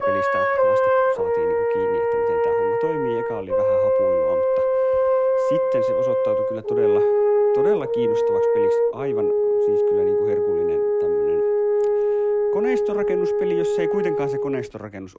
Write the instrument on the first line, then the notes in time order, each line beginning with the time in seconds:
horn
0.00 C#5
0.57 C5
1.16 A#4
3.48 C5
6.64 G#4
7.80 A#4
8.96 G#4